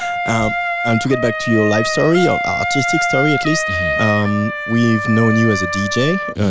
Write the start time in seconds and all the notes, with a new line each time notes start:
0.00 F5
1.10 D#5
2.13 F5
3.44 D#5
4.24 D5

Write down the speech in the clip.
Um, and to get back to your life story, or artistic story at least, Mm-hmm. um, we've known you as a DJ. Uh,